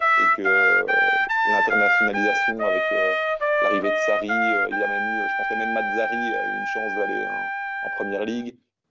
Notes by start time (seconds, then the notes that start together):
0.00 E5
0.44 F5
0.87 G5
1.29 A5
1.69 F5
2.13 G5
2.58 D#5
3.39 D5
3.82 D#5
4.28 F5
4.70 G5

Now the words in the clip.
et que l'internationalisation avec euh, l'arrivée de Sarri, euh, il y a même eu, je pense que même Mazzari a eu une chance d'aller en, en, première ligue.